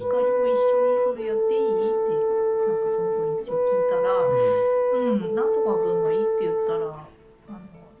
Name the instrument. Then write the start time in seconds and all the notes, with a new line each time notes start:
horn
0.00 B4
1.16 A4
3.47 B4
5.20 A4